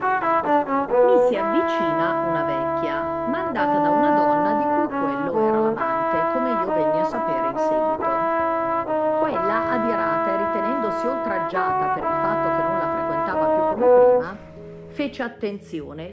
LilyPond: \new Staff \with { instrumentName = "trombone" } { \time 4/4 \tempo 4 = 135 fis'8 e'8 d'8 cis'8 b4 e'4~ | e'1 | d'2. cis'4 | a4 e'2 dis'4 |
e'4 dis'4 e'2 | dis'4 e'2.~ | e'2 fis'4 e'4~ | e'2 dis'4 b4 | }